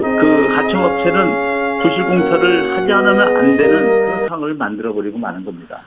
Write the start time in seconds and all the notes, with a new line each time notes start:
0.00 C4 D#4 G#4 D#5
0.73 C#4 F5
2.15 A#3 F#4 F#5
2.85 B3 D#5
3.21 G#4
3.57 G3 A#3 A#4